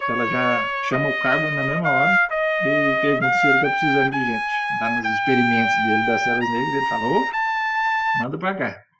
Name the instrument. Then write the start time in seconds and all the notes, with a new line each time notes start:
trumpet
0.00 C#5
0.91 D#5
1.83 F5
2.29 D#5
3.21 F5
3.64 G5
4.11 G#5
5.03 G5
6.40 A#5
7.32 A5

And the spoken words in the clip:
Ela já chama o Carbon na mesma hora e pergunta se ele tá precisando de gente. Lá nos experimentos dele das células negras, ele fala, ô, manda pra cá.